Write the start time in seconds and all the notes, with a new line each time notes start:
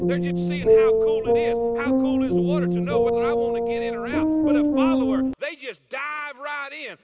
0.00 F3
0.64 A3
1.25 A#3
1.85 C4
2.29 F3
2.90 A#3
4.13 D#4
4.43 D4
4.72 C4